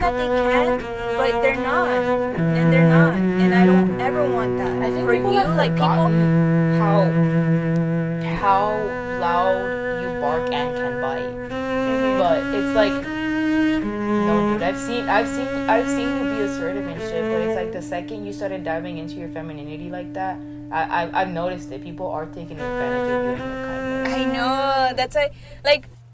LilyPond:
\new Staff \with { instrumentName = "cello" } { \time 4/4 \tempo 4 = 77 b4 ais4 b4 e4 | fis4 b,2 e4~ | e2~ e8. b4~ b16~ | b2~ b8. c'4 cis'16~ |
cis'8. dis'4 gis4 cis'4~ cis'16~ | cis'4.~ cis'16 a4 d'4~ d'16~ | d'1~ | d'4 b4 c'2 | }